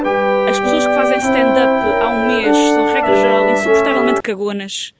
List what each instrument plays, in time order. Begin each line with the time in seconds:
0.00 tuba G3, trombone G4, horn B4, trumpet G5
0.62 tuba B3, horn D5
1.22 tuba C4, trombone E4, horn C5
1.82 tuba C#4, horn A#4
2.13 horn A4
2.42 tuba D4, trombone D4, trumpet F#5
3.02 tuba G3, horn B4, trumpet E5
3.62 tuba A3, trombone C#4, horn A4
3.94 horn G4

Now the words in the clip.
as pessoas que fazem stand-up há um mês são, regra geral, insuportavelmente cagonas.